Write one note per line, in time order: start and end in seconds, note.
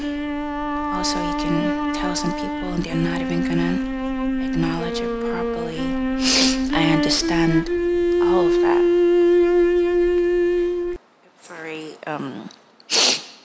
0.00 2.86 D4
2.88 4.78 C4
4.78 5.73 A#3
5.76 6.69 C4
6.69 7.17 D4
7.21 7.67 E4
7.67 10.96 F4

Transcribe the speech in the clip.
Also, you can tell some people and they're not even going to acknowledge it properly. I understand all of that. Sorry, um,